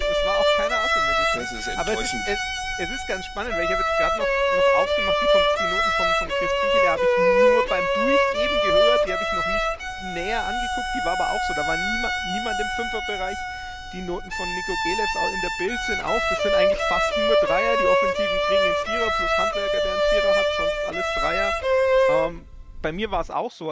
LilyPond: \new Staff \with { instrumentName = "violin" } { \time 4/4 \tempo 4 = 86 d''4 e''4 fis''2~ | fis''4 e''4 cis''4 d''4 | e''4 cis''4 b'4 cis''4 | d''4 e''4 fis''2~ |
fis''1~ | fis''8 a''2 fis''8 e''8 d''8 | e''8 d''8 cis''4 d''4 e''4 | d''2 e''4 c''4 | }